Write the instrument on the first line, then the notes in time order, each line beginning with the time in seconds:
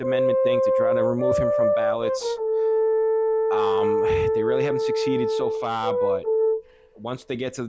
horn
0.00 C5
1.18 D5
2.00 C5
2.21 A#4
2.37 A4
5.82 B4
6.23 A4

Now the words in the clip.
Amendment thing to try to remove him from ballots. Um, they really haven't succeeded so far, but once they get to the